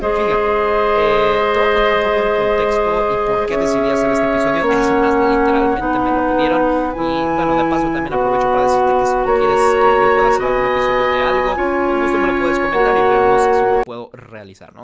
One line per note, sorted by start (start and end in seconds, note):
0.00 3.47 G#3
0.00 4.62 G#4
0.00 3.47 C5
0.00 3.47 D#5
3.48 4.61 C#4
3.48 5.81 C#5
3.48 4.64 E5
4.61 5.77 A#3
4.61 5.77 C#4
4.61 6.92 F#5
5.77 6.95 B3
5.77 6.93 D#4
5.77 9.26 B4
6.92 8.10 E3
6.92 8.07 E4
6.92 8.08 G#5
8.07 9.25 B3
8.07 11.53 F#4
8.07 9.24 F#5
9.24 10.38 A#3
9.24 10.39 C#5
9.24 10.39 A#5
10.38 11.54 B3
10.38 11.54 D#5
10.38 12.72 G#5
11.54 12.72 C#4
11.54 12.69 F4
11.54 13.83 C#5
12.72 13.83 A#3
12.72 13.83 F#4
12.72 13.83 F#5